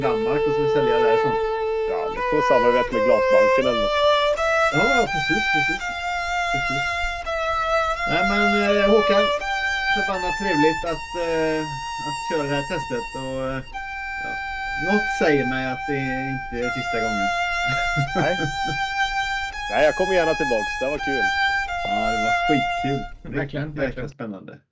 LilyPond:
\new Staff \with { instrumentName = "violin" } { \time 4/4 \tempo 4 = 83 a'2. b'4 | c''4 d''4 e''8 f''8 g''4 | f''2 e''4 f''4 | d''4 g''4 a''4 ais''4~ |
ais''2. g''4~ | g''2. f''4~ | f''4 g''2 gis''4~ | gis''4 g''4 f''2 | }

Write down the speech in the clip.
Danmark och så sälja därifrån. Ja, ni får samarbeta med Glasbanken eller något. Ja, ja, precis, precis. precis. Nej men eh, Håkan, förbannat trevligt att, eh, att köra det här testet. Och, eh, ja, något säger mig att det inte är sista gången. Nej. Nej, jag kommer gärna tillbaks. Det var kul. ja, det var skitkul. Verkligen, verkligen. spännande.